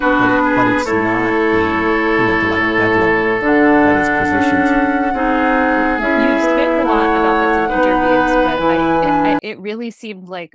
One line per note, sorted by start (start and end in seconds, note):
0.00 0.85 B3
0.00 0.84 D4
0.00 0.42 F#4
0.00 0.85 B4
0.44 0.85 G#4
0.85 2.56 A3
0.85 3.41 E4
0.85 5.14 A4
0.85 3.42 C#5
2.57 3.40 A2
3.40 4.26 D3
3.40 5.12 D4
3.40 6.00 F#5
4.30 5.13 C#4
5.13 5.99 C4
5.13 6.00 D#4
5.13 6.85 G#4
6.00 6.39 C#4
6.00 7.68 E4
6.00 6.84 E5
6.39 6.82 B3
6.83 7.69 A3
6.83 7.69 C#5
6.83 8.56 F#5
7.68 8.54 D#4
7.68 9.39 B4
7.74 8.58 B3
8.56 9.39 E3
8.56 8.99 E4
8.56 9.39 G#5
9.00 9.39 D4